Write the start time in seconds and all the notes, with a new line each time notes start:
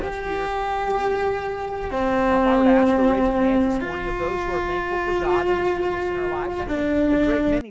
0.00 G4
1.90 C4
3.80 F4
6.68 D4